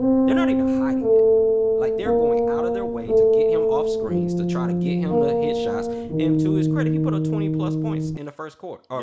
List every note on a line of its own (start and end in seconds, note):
0.00 1.01 C4
1.01 2.03 A3
2.05 3.06 A#3
3.08 4.09 A3
4.09 5.09 F3
5.09 6.09 A#3
6.09 8.13 D#3